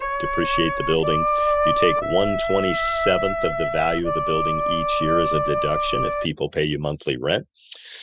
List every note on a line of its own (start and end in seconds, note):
0.00 0.95 C#5
1.01 2.01 D5
2.01 4.01 E5
4.03 6.25 D5